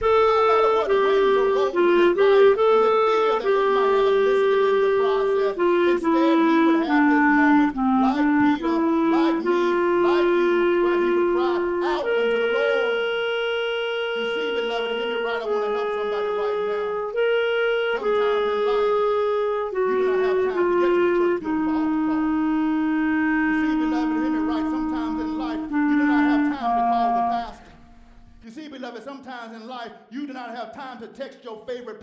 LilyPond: \new Staff \with { instrumentName = "clarinet" } { \time 4/4 \tempo 4 = 70 a'4 g'4 f'8 g'8 a'4 | g'2~ g'8 f'8 e'4 | d'4 c'8 d'8 e'4 f'4~ | f'2 ais'2~ |
ais'2 gis'2 | ais'4 gis'2 fis'4 | f'4 dis'2.~ | dis'2 d'4 ais4 | }